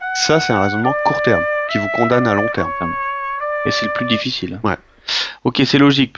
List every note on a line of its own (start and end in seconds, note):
0.00 0.83 F#5
0.83 1.68 D5
1.68 2.11 E5
2.11 2.54 D5
2.56 3.40 C#5
3.40 4.25 D5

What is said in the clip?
Ça, c'est un raisonnement court terme qui vous condamne à long terme. Et c'est le plus difficile. Ouais. Ok, c'est logique.